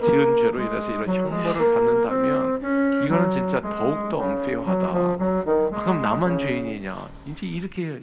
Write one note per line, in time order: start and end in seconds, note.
0.00 0.52 A#3
0.57 1.06 G#3
1.06 1.29 F#3
1.29 1.55 G#3
1.57 2.08 A#3
2.08 2.60 C4
2.61 3.08 C#4
3.08 3.60 F#3
3.62 4.14 G#3
4.17 4.65 C#3
4.65 4.91 F#3
4.91 5.17 F3
5.19 5.45 F#3
5.45 5.70 D#3
5.70 6.22 G#3
6.23 6.75 C#3